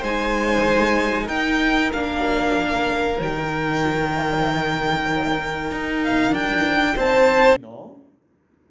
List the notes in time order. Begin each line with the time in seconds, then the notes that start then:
0.00 G#3 D#4 C5 G#5
1.24 D#4 A#4 G5
1.92 A#3 D4 F5
3.18 D#3 D#4 G5
5.71 D#4
6.04 F5
6.31 D4 G5
6.96 C4 C5 A5